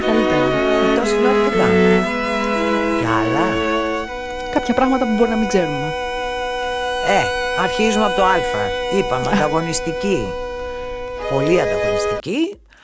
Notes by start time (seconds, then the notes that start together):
0.00 B3 D#4 F#4 D#5
0.51 A3 C#4
1.00 G#3 B3 G#4 E5
1.51 F#3 A4
2.03 G#3 B4
2.55 E4
3.05 A3 C#5 F#5
4.05 B3 D#4 B4
11.19 G#4 D#5